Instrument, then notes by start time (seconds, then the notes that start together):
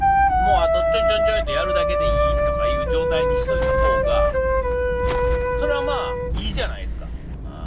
flute
0.00 G5
0.29 F#5
0.57 E5
1.46 D5
2.86 B4
3.46 C5
4.03 D5
4.33 C5
4.61 B4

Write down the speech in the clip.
もうあとちょいちょいちょいとやるだけでいいとかいう状態にしといた方が、それはまあ、いいじゃないですか。